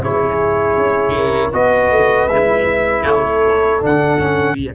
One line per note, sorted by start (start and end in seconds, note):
0.00 0.76 C#3
0.00 1.52 E4
0.00 1.15 G#4
0.00 1.53 C#5
0.76 1.52 C#4
1.15 1.52 A#4
1.52 1.90 B3
1.52 2.28 F#4
1.52 3.04 B4
1.52 2.28 D#5
1.90 2.28 A3
2.28 3.03 G#3
2.28 3.81 E4
2.28 3.04 E5
3.04 3.80 A3
3.04 4.54 A4
3.04 3.81 C#5
3.81 4.54 D3
3.81 4.18 D4
3.81 4.54 F#5
4.18 4.54 C#4